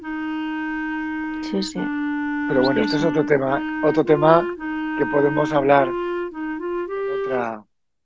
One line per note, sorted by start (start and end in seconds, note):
0.00 1.71 D#4
1.74 3.45 D4
3.45 4.02 D#4
4.04 4.56 F4
4.56 5.70 D#4
5.75 6.31 F4
6.31 6.59 D#4
6.59 6.87 F4
6.87 7.44 G4